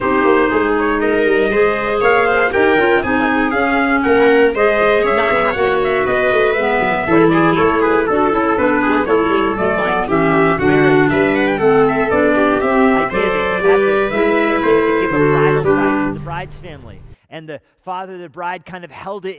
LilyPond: <<
  \new Staff \with { instrumentName = "trumpet" } { \time 4/4 \tempo 4 = 119 c''4. cis''8 dis''2 | f''4 g''4 gis''4 f''4 | fis''4 dis''4 e''4 fis''8 e''8 | dis''4 e''4. d''8 cis''8 b'8 |
a'4 b'4 cis''4 d''4 | e''4 fis''4 e''8 fis''16 g''16 fis''8 e''8 | d''4 e''4 d''2 | e''4 c''2 b'4 | }
  \new Staff \with { instrumentName = "viola" } { \time 4/4 g'4 gis'4 ais'4 c''4 | cis''8 c''8 ais'4 gis'2 | ais'4 c''4 cis''2 | b'2 a'8 gis'8 a'8 gis'8 |
a'4. gis'8 a'2 | g'4 fis'4 b'4 a'4~ | a'8 g'4. c''4 b'4~ | b'2 a'4 g'4 | }
  \new Staff \with { instrumentName = "clarinet" } { \time 4/4 dis'2. gis'4~ | gis'4 g'8 f'8 dis'4 cis'4~ | cis'4 gis'2 fis'4~ | fis'4 b4 e'2 |
fis'8 e'8 d'4 e'4 a8 b8 | cis'4 d'2 c'4 | d'4 c'4 a'4 g'4 | e'2 fis'4 d'4 | }
  \new Staff \with { instrumentName = "tuba" } { \time 4/4 c'8 ais8 gis4. g8 gis4 | ais4 dis'8 cis'8 c'4 cis'4 | ais4 gis4 cis'8 b8 ais4 | b8 a8 gis8 fis8 e4 a4 |
d'8 cis'8 b4 a8 g8 fis4 | e4 d4 g4 a4 | b4 c'4 fis4 g4 | gis4 a4 d4 g4 | }
>>